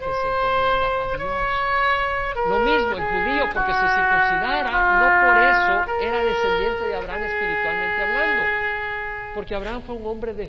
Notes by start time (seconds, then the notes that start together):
0.00 C5
1.18 C#5
2.35 A#4
2.97 G#4
3.55 F#4
4.71 F4
5.87 A#4
7.10 G#4